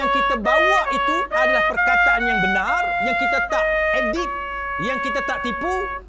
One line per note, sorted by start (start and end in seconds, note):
0.00 0.42 C#5
0.44 0.84 D#5
0.84 1.28 C#5
1.31 1.74 D#5
1.75 2.19 F5
2.19 2.63 F#5
2.66 3.49 F5
3.49 4.14 D#5
4.16 6.02 C#5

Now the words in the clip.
yang kita bawa itu adalah perkataan yang benar yang kita tak edit yang kita tak tipu